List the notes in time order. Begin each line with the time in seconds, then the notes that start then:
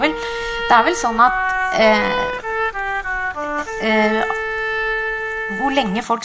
0.00 A#4
1.21 F#4
1.80 B4
2.42 A4
2.73 G4
3.03 F#4
3.34 D4
3.66 A4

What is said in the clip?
vel det er vel sånn at eh, eh, Hvor lenge folk